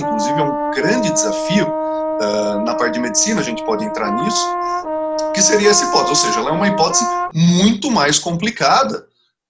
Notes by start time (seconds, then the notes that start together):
0.00 D4
0.79 D#4
4.02 F4
4.83 D#4
5.63 F4
6.47 D#4
6.89 F4